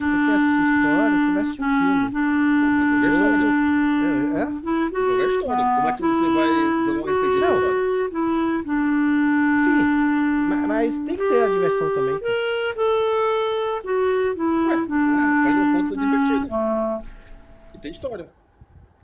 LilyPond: \new Staff \with { instrumentName = "clarinet" } { \time 4/4 \tempo 4 = 113 d'2. cis'4 | d'1~ | d'8. e'8 fis'4 b4 e'8.~ | e'4~ e'16 fis'2 e'8.~ |
e'16 d'2.~ d'8.~ | d'4 g'2 ais'4 | a'2 fis'4 e'4 | d'2 cis'4 a4 | }